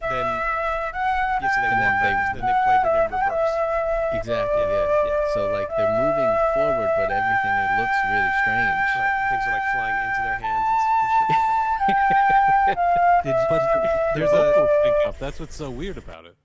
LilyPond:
\new Staff \with { instrumentName = "flute" } { \time 4/4 \tempo 4 = 127 e''2 fis''4 g''4~ | g''4 fis''4 e''8 fis''16 g''16 e''4~ | e''4 d''2. | e''2. g''4~ |
g''1~ | g''2 a''2~ | a''4 g''2 f''4 | e''2 d''2 | }